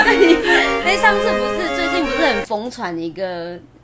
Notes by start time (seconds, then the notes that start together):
0.00 A#3 C#4 A#4 F#5
0.22 C4 D#4
0.42 C#4 F4 G#4 F5
0.61 G4 A#4
0.81 G#3 G#4 C5 D#5
1.64 C#4 C#5 F5
2.03 C4 A#4 G5
2.23 A#3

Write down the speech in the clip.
哎，上次不是最近不是很疯传一个